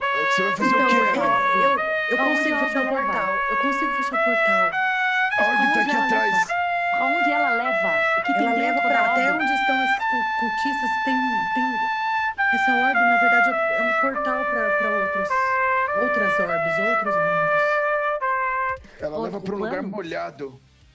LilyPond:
\new Staff \with { instrumentName = "trumpet" } { \time 4/4 \tempo 4 = 102 cis''4 c''4 cis''4 dis''4~ | dis''4 cis''2 e''4 | fis''4 gis''4 a''4 f''4~ | f''4 e''4 f''2 |
g''4 a''2.~ | a''4 g''4 f''4 e''4 | d''2 c''4 d''4 | e''4 d''2 c''4 | }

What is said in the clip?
Você vai fazer então, o quê? é, eu, eu Aonde consigo fechar o leva? portal. Eu consigo fechar o portal. A tá Onde aqui atrás. Pra onde ela leva? O que Ela tem leva para da até onde estão esses cu- cultistas. Tem, tem essa orbe, na verdade, é um portal para outros outras orbes, outros mundos. Ela O- leva para um lugar molhado.